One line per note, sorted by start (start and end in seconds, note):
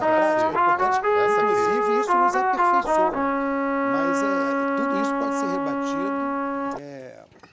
0.00 0.53 D#4
0.55 0.78 F4
0.78 1.03 F#4
1.03 2.07 G#4
2.07 2.33 F4
2.33 2.57 F#4
2.57 2.83 F4
2.86 3.12 D#4
3.13 6.78 C#4